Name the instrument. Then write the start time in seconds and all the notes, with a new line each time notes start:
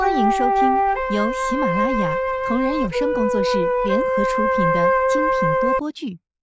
flute
0.00 G4
0.95 C5
2.91 B4
3.88 C5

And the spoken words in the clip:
欢迎收听由喜马拉雅同人有声工作室联合出品的精品多播剧